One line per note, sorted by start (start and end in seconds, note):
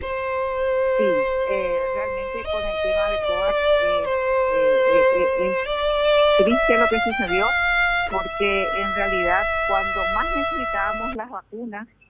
0.01 2.44 C5
2.44 3.24 D#5
3.24 4.05 D5
4.05 5.65 C5
5.65 6.46 D5
6.50 6.90 E5
6.91 7.10 F5
7.10 7.28 G5
7.28 8.09 F5
8.11 11.15 E5